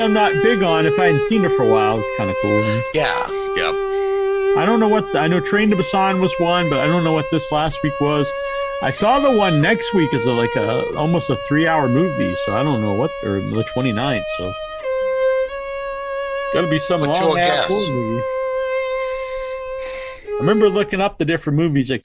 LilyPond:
\new Staff \with { instrumentName = "violin" } { \time 4/4 \tempo 4 = 92 g'4 gis'4 g'4 c''4~ | c''8 b'8 g'2.~ | g'8. c''2. cis''16~ | cis''4.~ cis''16 dis''4 ais'4~ ais'16~ |
ais'8. cis''2.~ cis''16~ | cis''8. dis''2 c''4 cis''16~ | cis''2~ cis''8. c''4~ c''16~ | c''2. gis'4 | }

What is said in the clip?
I'm not big on, if I hadn't seen it for a while, it's kind of cool. Yeah. Yep. I don't know what I know. Train to Busan was one, but I don't know what this last week was. I saw the one next week is a, like a almost a three hour movie, so I don't know what or the 29th. So got to be some What's long ass movie. I remember looking up the different movies it